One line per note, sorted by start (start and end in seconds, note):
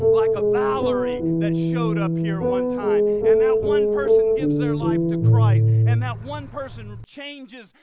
0.00 0.36 A3
0.36 0.76 G#3
0.79 1.19 B3
1.19 2.40 E3
2.41 2.81 B3
2.81 3.21 G#3
3.21 3.61 A3
3.62 4.02 G#3
4.05 4.39 A3
4.39 4.79 D3
4.82 5.21 E3
5.21 6.02 A2